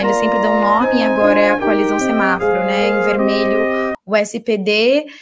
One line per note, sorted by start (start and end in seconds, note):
0.00 0.78 A#3
0.00 0.80 F4
0.00 0.81 D5
0.00 0.81 A#5
0.78 1.18 C4
0.78 1.19 D#4
0.78 1.59 C5
0.78 1.60 G#5
1.19 1.60 D4
1.19 1.59 F4
1.59 1.99 D#4
1.59 2.38 G4
1.59 1.98 A#4
1.59 2.39 G5
1.98 2.38 C4
1.98 2.37 D#5
2.38 2.80 G#3
2.38 3.17 G#4
2.38 3.95 C5
2.38 3.18 F5
2.80 3.17 A#3
3.17 3.95 C4
3.17 3.95 G4
3.17 3.95 D#5